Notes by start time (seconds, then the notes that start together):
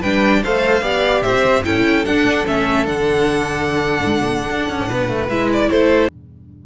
0.00 G3 D4 B4 G5
0.43 A3 A4 C5 F5
0.81 B3 G4 D5
1.22 C4 C5 E5
1.64 C#4 E4 A4 G5
2.05 D4 F#5
2.46 A3 C#4 E5
2.85 D3 D4 F#5
4.50 D4
4.69 C#4
4.88 B3 B4
5.08 A3
5.28 G#3 E4 E5
5.52 D5
5.70 A3 A4 C5